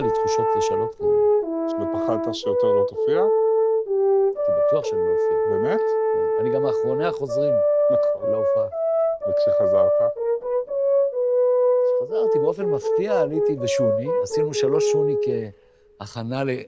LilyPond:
\new Staff \with { instrumentName = "horn" } { \time 4/4 \tempo 4 = 124 a'2 gis'4 e'4~ | e'4 b'4 a'2 | g'4 d''4 a'2~ | a'2. d''4~ |
d''4 cis''4 e''4 d''4~ | d''4 ais'8 b'8 cis''4 b'4~ | b'4 a'4 gis'8 a'8 b'8 gis'8 | cis''4 b'8 a'8 gis'2 | }